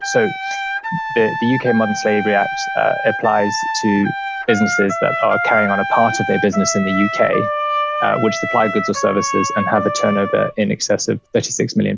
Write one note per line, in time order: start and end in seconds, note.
0.00 0.81 G5
0.83 1.64 A5
1.64 3.23 G5
3.23 4.04 A5
4.04 4.44 G5
4.47 4.88 F5
4.88 5.29 E5
5.30 5.68 F5
5.68 6.49 G5
6.52 7.31 E5
7.31 8.12 D5
8.12 8.93 E5
8.94 9.73 C#5
9.73 10.54 D5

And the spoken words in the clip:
So, the the UK Modern Slavery Act uh, applies to businesses that are carrying on a part of their business in the UK, uh, which supply goods or services and have a turnover in excess of 36 million